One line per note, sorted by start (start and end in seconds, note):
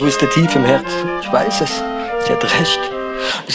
0.00 0.43 G#3
0.00 0.40 G#4
0.00 0.41 C5
0.00 0.42 D#5
0.41 0.82 G3
0.41 0.62 D4
0.41 0.82 A#4
0.41 0.61 F5
0.61 0.82 E4
0.61 0.81 G5
0.82 1.22 F3
0.82 1.22 F4
0.82 1.02 C5
0.82 1.25 G#5
1.06 1.23 D5
1.22 1.64 G3
1.22 1.63 A#3
1.22 2.06 D#5
1.22 1.68 G5
1.66 2.09 A3
1.66 2.08 C4
1.66 2.49 F5
2.07 2.46 A#3
2.07 2.49 A#4
2.07 2.89 D5
2.46 2.87 B3
2.46 3.31 G4
2.46 2.90 G5
2.90 3.31 C4
2.90 3.31 C5
2.90 3.31 D#5